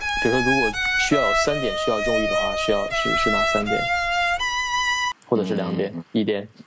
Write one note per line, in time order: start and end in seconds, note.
0.00 0.73 G#5
0.73 1.09 F#5
1.10 1.47 E5
1.47 2.90 D#5
2.90 3.63 E5
3.66 4.39 F5
4.39 5.12 B5